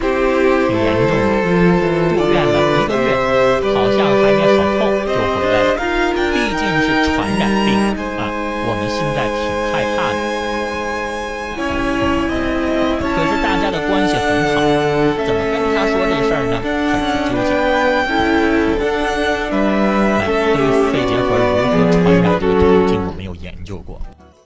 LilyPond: <<
  \new Staff \with { instrumentName = "violin" } { \time 4/4 \tempo 4 = 83 c''2. d''4 | e''4 d''2 dis''4 | f''8 g''16 gis''16 g''4 ais''4 gis''4~ | gis''1~ |
gis''2 a''4 fis''4~ | fis''4 e''2 fis''4 | g''2 fis''4 e''4~ | e''4 d''4. cis''16 b'16 a'4 | }
  \new Staff \with { instrumentName = "violin" } { \time 4/4 g'4 a'2~ a'8 b'8 | c''4 b'2 c''4 | ais'2. c''4~ | c''1 |
cis''4 dis''4 cis''8 a'4.~ | a'1 | b'4 a'2 b'4 | a'8 g'8 fis'4 gis'4 fis'4 | }
  \new Staff \with { instrumentName = "viola" } { \time 4/4 e'2 f'2 | g'1 | f'4 dis'2.~ | dis'1 |
e'2. d'4~ | d'4 cis'2 d'4~ | d'4 e'4 d'2 | cis'4. b4 cis'16 d'16 cis'4 | }
  \new Staff \with { instrumentName = "cello" } { \time 4/4 c'4 a8 g8 f8 e8 d4 | c4 g2 c'8 d'8 | dis'8 d'8 dis'4 g4 gis4~ | gis1 |
cis'4 c'4 cis'4 d'4 | d4 a2 d'8 cis'8 | b4 cis'4 d'4 g4 | a4 b4 f4 fis4 | }
>>